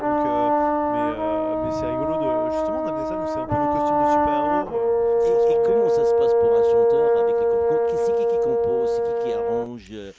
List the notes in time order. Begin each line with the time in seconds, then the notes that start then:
0.00 D4
1.16 D#4
3.48 D4
4.69 A#3